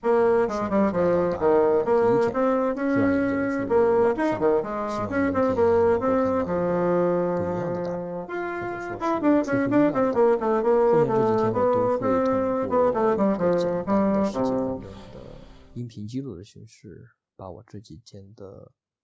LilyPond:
\new Staff \with { instrumentName = "bassoon" } { \time 4/4 \tempo 4 = 130 ais4 gis8 g8 f4 dis4 | ais4 c'4 cis'2 | ais4 dis'8 dis8 gis4 cis'8 c'8 | ais4 c'4 f2~ |
f2 f'4. e'8 | d'8 cis'8 d'8 c'8 ais8 a8 ais4 | a4 b4 c'4. b8 | a8 g8 f4 g4 c4 | }